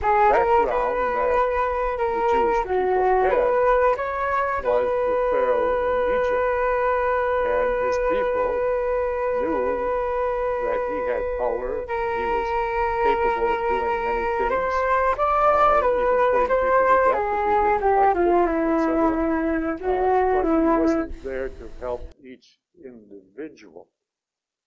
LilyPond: \new Staff \with { instrumentName = "flute" } { \time 4/4 \tempo 4 = 91 gis'8 ais'8 b'2 ais'4 | fis'4 b'4 cis''4 b'4~ | b'1~ | b'1~ |
b'2 ais'2~ | ais'2 c''4 d''4 | b'4 c''4 gis'4 g'8 f'8 | e'2 fis'4 e'4 | }